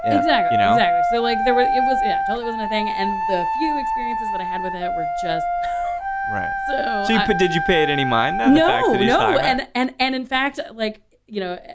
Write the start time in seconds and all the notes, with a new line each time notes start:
0.00 F5
1.17 G5
2.41 A5
4.79 F5
5.98 G5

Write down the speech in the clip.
Yeah. Exactly. You know? Exactly. So like there was it was yeah, totally wasn't a thing. And the few experiences that I had with it were just Right. so So you I- did you pay it any mind then? the fact no, no. And and and in fact, like, you know,